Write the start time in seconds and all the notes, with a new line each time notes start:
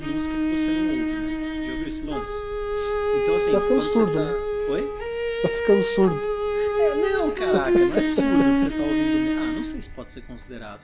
0.00 D#4
2.11 G#4
5.00 A#4
6.04 G#4
7.36 F#4
7.65 F4
7.92 D#4
8.16 C#4
8.69 D#4